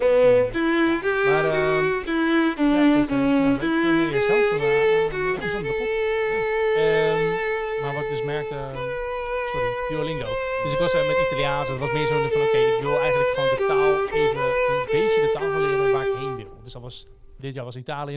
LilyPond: \new Staff \with { instrumentName = "violin" } { \time 4/4 \tempo 4 = 117 b4 e'4 g'4 fis'4 | e'4 d'4 cis'4 e'4 | gis'4 a'4 fis'8 gis'8 a'4~ | a'1~ |
a'4 b'2. | c''2. ais'4 | a'4 b'4 c''8 g'4 a'8 | b'4 a'4 g'2 | }